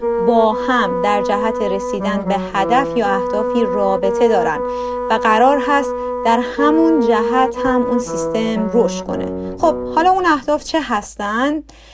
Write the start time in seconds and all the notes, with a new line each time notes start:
0.00 A#3
0.48 B3
1.99 G3
2.24 F#3
2.53 E3
3.00 B3
4.00 A#3
4.51 B3
6.55 A#3
7.53 B3
8.05 E3
8.54 F#3
9.05 F#2
9.58 B2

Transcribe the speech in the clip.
با هم در جهت رسیدن به هدف یا اهدافی رابطه دارند و قرار هست در همون جهت هم اون سیستم رشد کنه خب حالا اون اهداف چه هستن؟